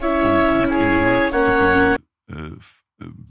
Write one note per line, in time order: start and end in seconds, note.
0.00 1.31 C#4
0.00 1.32 E4
0.00 0.66 C#5
0.00 0.67 E5
0.69 1.31 G#4
0.69 1.32 C#5
1.31 1.97 A#3
1.31 1.97 C#4
1.31 1.97 C#5
1.31 1.97 F#5